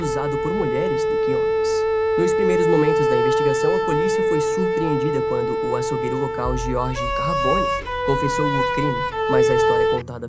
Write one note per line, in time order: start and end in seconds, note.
0.00 6.94 A4
6.94 7.81 C#5
7.85 9.11 B4
9.11 9.98 A4